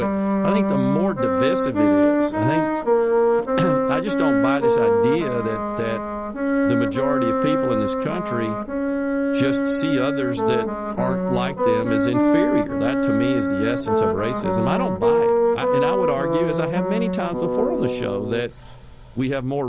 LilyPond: \new Staff \with { instrumentName = "bassoon" } { \time 4/4 \tempo 4 = 104 g2 c'4 d'4 | dis'4 ais4 c'4 cis'4 | ais4 gis2 cis'4 | c'2 gis4 cis'4~ |
cis'2 a8 gis8 fis4 | b8 cis'8 d'4 cis'2 | a8 gis8 fis4 ais4 b4 | e4 fis4 b,2 | }